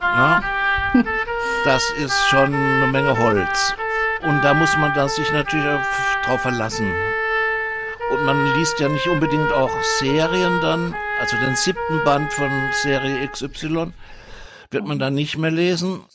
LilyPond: \new Staff \with { instrumentName = "oboe" } { \time 4/4 \tempo 4 = 143 f'4 g'4. a'8 ais'4~ | ais'4 g'4 a'4 ais'8 a'8 | g'4 a'4 g'2 | a'4 g'2. |
a'2. ais'4~ | ais'4 c''4 ais'4 a'4 | ais'2 gis'2 | ais'4 gis'2. | }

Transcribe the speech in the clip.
Ne? das ist schon eine Menge Holz. Und da muss man da sich natürlich drauf verlassen. Und man liest ja nicht unbedingt auch Serien dann, also den siebten Band von Serie XY wird man dann nicht mehr lesen.